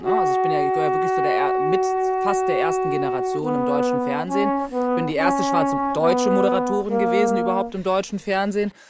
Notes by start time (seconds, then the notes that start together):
0.00 F#4
3.40 B3
4.25 C#4
4.68 B3
5.14 C#4
5.98 B3
6.86 A#3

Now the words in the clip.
Ne? Also ich bin ja, ich gehöre wirklich zu der mit fast der ersten Generation im deutschen Fernsehen. Ich bin die erste schwarze deutsche Moderatorin gewesen überhaupt im deutschen Fernsehen